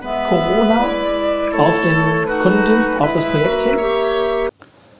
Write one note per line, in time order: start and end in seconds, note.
0.00 1.51 G#3
0.00 0.76 B3
0.00 1.50 B4
0.00 0.78 E5
0.78 2.27 E4
0.78 1.52 D5
1.51 3.01 A3
1.51 2.26 A4
1.51 2.25 C#5
2.25 3.01 D#4
2.25 3.01 F#4
2.25 3.00 B4
3.01 3.41 G#3
3.01 3.39 E4
3.01 3.76 B4
3.01 4.49 E5
3.41 4.49 A#3
3.41 3.79 F#4
3.76 4.49 G4
3.76 4.49 C#5